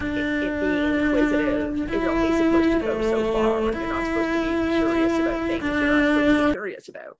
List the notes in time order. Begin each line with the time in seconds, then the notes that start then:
0.00 D4
1.87 E4
2.80 A3
3.73 E4
5.60 D4